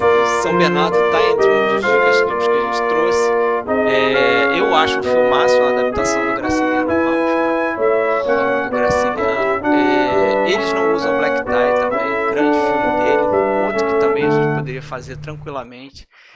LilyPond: <<
  \new Staff \with { instrumentName = "trumpet" } { \time 4/4 \tempo 4 = 131 d''4 c''4 d''4 dis''4 | f''4 d''2. | dis''4 f''4 fis''4 dis''4~ | dis''4 e''4 fis''4 gis''4~ |
gis''4 e''4 fis''4 d''4 | e''4 fis''4 e''2 | fis''4 d''4 e''4 fis''4~ | fis''4 e''2 fis''4 | }
  \new Staff \with { instrumentName = "horn" } { \time 4/4 ais'4. a'8 ais'2 | c''4 ais'2. | gis'2 fis'2~ | fis'4 e'4 b'2~ |
b'4 cis''2 b'4 | a'8 g'8 fis'4 b'4 a'4 | cis''4 b'4~ b'16 a'4.~ a'16 | b'2 a'2 | }
  \new Staff \with { instrumentName = "trombone" } { \time 4/4 f'2. g'4 | f'1 | dis'4 cis'2 b4~ | b4 gis'4 fis'4 e'4~ |
e'2 cis'4 fis'4 | e'4 d'2 cis'4~ | cis'4 fis'4 e'4 d'4~ | d'2 cis'4 a4 | }
  \new Staff \with { instrumentName = "tuba" } { \time 4/4 ais4 f4 ais8 a8 g4 | a4 ais2. | c'4 cis'4 ais4 b4~ | b4 cis'4 dis'4 e'4~ |
e'4 a4 ais4 b4 | cis'4 d'4 g4 a4 | ais4 b4 cis'4 d'8 cis'8 | b8 a8 g4 a4 d4 | }
>>